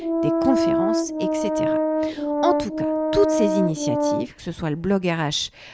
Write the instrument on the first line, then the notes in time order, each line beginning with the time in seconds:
horn
0.00 E4
1.06 D#4
2.16 D4
2.67 D#4
3.75 D4